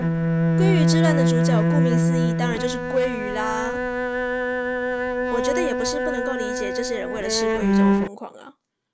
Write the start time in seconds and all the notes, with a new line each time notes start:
0.00 E3
2.56 B3
7.21 A3
7.61 G3